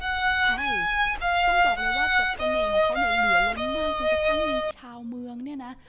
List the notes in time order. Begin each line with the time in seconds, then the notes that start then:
0.00 F#5
0.57 G#5
1.20 F5
1.76 F#5
2.39 D#5
2.95 F5
3.56 D#5